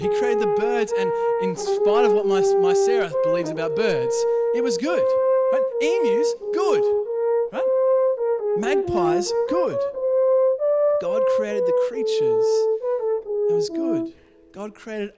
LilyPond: \new Staff \with { instrumentName = "horn" } { \time 4/4 \tempo 4 = 136 gis'2 ais'4. gis'16 g'16 | gis'4 g'2 c''8. dis'16 | ais'2. c''4~ | c''4 ais'4. gis'4. |
ais'4 c''4. ais'8 gis'8 g'8 | f'4 ais'8 c''8 cis''8 c''4. | d''4 c''4 b'4 a'4~ | a'4 b'8 a'8 gis'4 e'4 | }